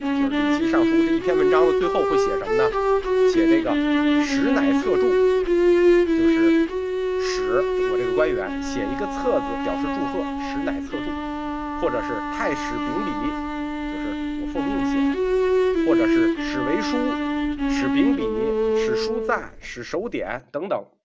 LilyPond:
\new Staff \with { instrumentName = "viola" } { \time 4/4 \tempo 4 = 99 cis'8 d'8 e'4 fis'4 g'4 | a'8 g'8 fis'8 e'8 d'4 cis'4 | fis'4 f'4 e'4 fis'4~ | fis'2 cis'2~ |
cis'2 d'2~ | d'1 | cis'4 fis'4 e'4 d'4~ | d'4 cis'4 a2 | }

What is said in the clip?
就是《礼记》《尚书》这一篇文章的最后会写什么呢？写这个“史乃册注”，就是史我这个官员写一个册子表示祝贺，“史乃册注”，或者是太史秉笔，就是我奉命写的，或者是史为书、史秉笔、史书赞、史手典等等。